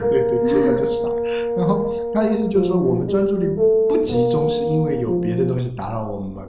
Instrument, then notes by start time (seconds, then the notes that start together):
tuba
0.00 A#3
2.54 F3
3.06 G3
3.56 A3
4.09 A#3
5.06 F3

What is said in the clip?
对对，切掉就傻。然后他的意思就是说，我们专注力不集中，是因为有别的东西打扰我们嘛？